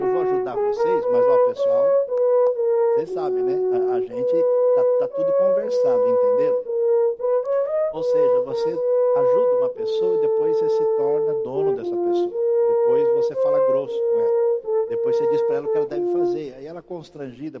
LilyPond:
\new Staff \with { instrumentName = "horn" } { \time 4/4 \tempo 4 = 117 fis'4 gis'8 ais'8 b'4 cis''4 | b'4 ais'4 fis'2 | b'2 cis''4 b'4~ | b'4 ais'4 b'8 cis''8 dis''8 b'8~ |
b'8 ais'8 b'2 a'4~ | a'2~ a'8 g'8 f'4 | ais'2 c''4 ais'4~ | ais'8 a'8 ais'4. a'8 f'4 | }